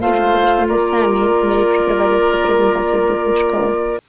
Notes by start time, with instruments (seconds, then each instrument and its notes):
0.00 bassoon A3, clarinet F4, oboe C5, flute F5
0.67 bassoon A#3, oboe A#4, flute D5